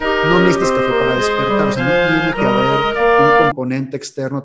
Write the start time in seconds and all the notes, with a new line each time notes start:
0.00 D#4 G4 A#4 D#5
0.32 C#4
0.60 C4 C5
0.89 A#3
1.15 G#3 G#4
1.47 G3
1.73 F3 C5 F5 G#5
2.32 G3 A#4 D#5 A#5
2.65 G#3
2.94 A#3 D5 F5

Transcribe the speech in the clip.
no necesitas café para despertar, o sea, no tiene que haber un componente externo a